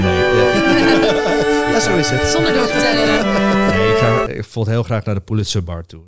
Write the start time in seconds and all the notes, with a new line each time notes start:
0.00 B3 F#4 D5 G5
0.54 C#4 E4
0.78 A4
1.07 D4 F#5
2.15 A4 D5
2.41 C#4
2.68 B3 D4 G5
2.94 A3 F#5
3.21 G3 B4 E5
3.72 A3 A4 C#5
4.01 G4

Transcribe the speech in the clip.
Nee, eh, ik, ik ja, ga- zo is het. Zonder door te vertellen. Nee, ik ga ik bijvoorbeeld heel graag naar de Pulitzer Bar toe.